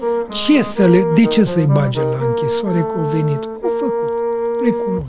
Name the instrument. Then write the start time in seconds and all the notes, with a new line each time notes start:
bassoon
0.00 A#3
0.28 G#3
0.74 A#3
1.21 D#3
1.45 F3
1.67 G3
1.94 D#3
2.18 A#3
2.64 A3
3.61 A#3